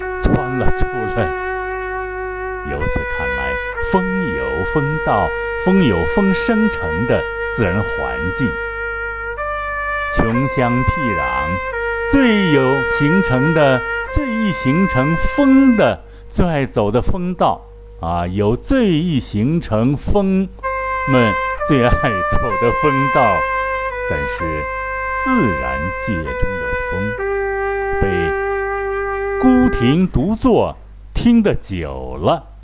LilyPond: \new Staff \with { instrumentName = "trumpet" } { \time 4/4 \tempo 4 = 64 fis'2. b'4 | ais'1~ | ais'2 d''4 c''4~ | c''8 ais'2~ ais'8 c''4~ |
c''4 ais'2.~ | ais'2 c''4 d''4 | c''4. b'8 c''2 | b'4 g'2. | }